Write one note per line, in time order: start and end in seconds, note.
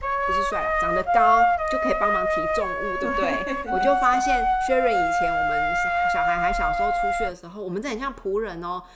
0.01 0.51 C#5
0.51 1.03 D#5
1.05 1.57 F5
1.57 2.60 D#5
2.60 3.64 C#5
3.65 4.69 F#5
4.69 7.30 F5